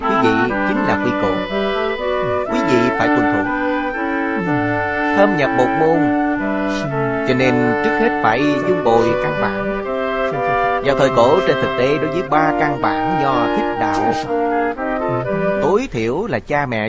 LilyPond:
<<
  \new Staff \with { instrumentName = "flute" } { \time 4/4 \tempo 4 = 122 a'4 b'8 c''8 d''4 e''4 | d''4 e''4 fis''4 g''4~ | g''4 fis''2 g''4 | fis''4 e''2 fis''4~ |
fis''4 d''2. | e''4 f''4 e''2~ | e''4 f''4 g''4 gis''4 | g''4 f''4 dis''4 d''4 | }
  \new Staff \with { instrumentName = "oboe" } { \time 4/4 e'8 fis'8 g'8 a'8 b'2~ | b'4 a'2 b'4 | a'1~ | a'4 b'4 a'2~ |
a'2 b'2 | c''4 d''4 c''2~ | c''4 ais'2.~ | ais'4. gis'8 g'8 a'8 b'4 | }
  \new Staff \with { instrumentName = "clarinet" } { \time 4/4 c'4 d'2 g'4 | fis'4 e'4 d'2 | e'4 d'2 e'4 | d'2 cis'4 d'4~ |
d'4 fis'2 g'4~ | g'1~ | g'4 f'4 dis'4 f'4 | dis'4 d'4 dis'8 f'8 g'4 | }
  \new Staff \with { instrumentName = "bassoon" } { \time 4/4 a4 g4. fis8 g8 a8 | b4 cis'4 d'4 b4 | cis'4 d'2 cis'4 | d'4 g4 a4 d4~ |
d4 d'4 b4 g4 | c'4 b4 c'2~ | c'4 d'4 dis'4 d'4 | dis'4 ais4 c'4 g4 | }
>>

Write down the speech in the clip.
quý vị chính là quy củ. Quý vị phải tuân thủ. Thâm nhập một môn, Cho nên trước hết phải dung bồi căn bản. Vào thời cổ, trên thực tế, đối với ba căn bản nho thích đạo, Tối thiểu là cha mẹ